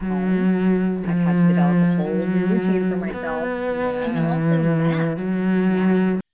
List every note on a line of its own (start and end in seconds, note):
0.00 1.03 F#3
1.06 2.05 F3
2.05 3.08 F#3
3.13 4.14 B3
4.14 5.17 E3
5.17 6.20 F#3